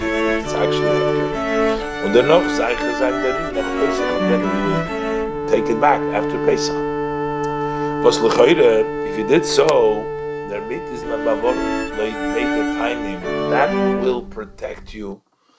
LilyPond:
<<
  \new Staff \with { instrumentName = "violin" } { \time 4/4 \tempo 4 = 136 cis''4 d''2 e''4 | fis''2 a''4 e''4 | fis''8 e''8 d''4 e''2 | fis''1~ |
fis''1~ | fis''1~ | fis''2 a''4 fis''4~ | fis''2 d''2 | }
  \new Staff \with { instrumentName = "violin" } { \time 4/4 a'1~ | a'2. g'4 | fis'2 b'4 a'4~ | a'1~ |
a'1~ | a'1~ | a'1~ | a'2 fis'4 g'4 | }
  \new Staff \with { instrumentName = "viola" } { \time 4/4 e'4 fis'2 cis'4 | d'1 | cis'4 d'2 cis'4 | d'1~ |
d'1~ | d'1~ | d'2 e'4 d'4~ | d'2 a4 b4 | }
  \new Staff \with { instrumentName = "cello" } { \time 4/4 a4 d2 a4 | d'1 | ais4 b8 fis8 g8 e8 a4 | d1~ |
d1~ | d1~ | d4 d'4 cis'4 d'4~ | d'2 d4 g4 | }
>>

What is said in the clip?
it. It's actually hefker. Und then noch Zeiche sein darin, noch Pesach, and then he will take it back after Pesach. Was if he did so, der mit is man bavoren leid bei the timing, that will protect you.